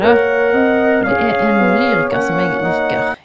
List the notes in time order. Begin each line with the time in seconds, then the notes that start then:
0.00 A#3 A#4 C#5 F#5
0.53 C4 D#5
1.03 C#4 G#4 C#5 F5
1.59 B3
2.10 A#3 C#4 F#5
2.62 D#4